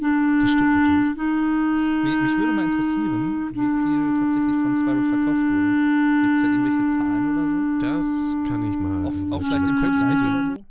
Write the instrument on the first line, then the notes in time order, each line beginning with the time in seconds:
clarinet
0.00 D4
1.14 D#4
3.55 D4
9.39 C#4